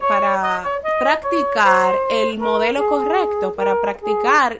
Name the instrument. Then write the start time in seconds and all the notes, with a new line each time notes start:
saxophone
0.00 C#5
0.41 D#5
0.61 C#5
0.82 D#5
1.20 C#5
1.63 C5
2.38 A#4
2.75 G#4
3.55 A#4
4.00 G#4